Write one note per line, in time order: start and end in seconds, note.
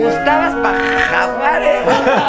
0.00 1.06 C#4
0.00 0.52 C#4
0.00 0.50 G#4
0.00 0.53 F5
0.50 1.05 A#3
0.50 1.55 F#4
0.50 1.05 F#5
1.05 2.10 B3
1.05 1.32 B3
1.05 1.84 D#5
1.32 1.55 A#3
1.55 1.82 B3
1.55 1.84 B4
1.84 2.10 C#4
1.84 2.10 A#4
1.84 2.10 E5